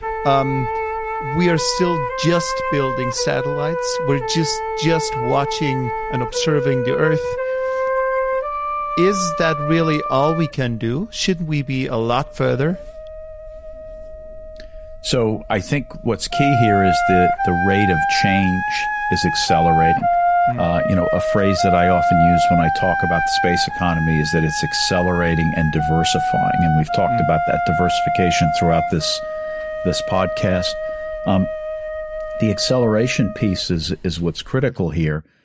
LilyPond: \new Staff \with { instrumentName = "flute" } { \time 4/4 \tempo 4 = 57 a'4. b'8 c''4 b'4 | a'2 b'4 c''4 | d''2 dis''2~ | dis''2.~ dis''8 f''8~ |
f''8 g''4 gis''4 g''8 f''8 dis''8~ | dis''8 f''4 g''4 gis''4.~ | gis''8 fis''4 f''2 dis''8~ | dis''1 | }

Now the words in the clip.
Um, we are still just building satellites. We're just, just watching and observing the earth is that really all we can do? Shouldn't we be a lot further? So I think what's key here is the the rate of change is accelerating. Mm. Uh, you know, a phrase that I often use when I talk about the space economy is that it's accelerating and diversifying, and we've talked mm. about that diversification throughout this this podcast. Um, the acceleration piece is is what's critical here.